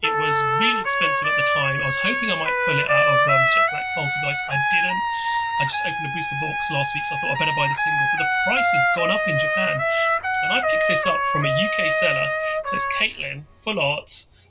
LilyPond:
\new Staff \with { instrumentName = "trumpet" } { \time 4/4 \tempo 4 = 147 a'2 cis''4 d''4 | cis''2 b'4 d''4 | e''4 fis''2 gis''4 | ais''2 gis''2~ |
gis''2 ais''4 gis''4 | fis''4 f''4 dis''2 | e''4 fis''4 dis''4 cis''4 | dis''2. cis''4 | }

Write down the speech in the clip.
It was really expensive at the time. I was hoping I might pull it out of um, Jet Black Poltergeist. I didn't. I just opened a booster box last week, so I thought I better buy the single. But the price has gone up in Japan. And I picked this up from a UK seller. So it's Caitlin, full Arts.